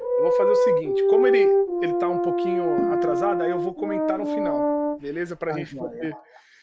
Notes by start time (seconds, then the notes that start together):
0.00 B4
0.84 G4
1.67 F4
3.77 D#4
4.17 D4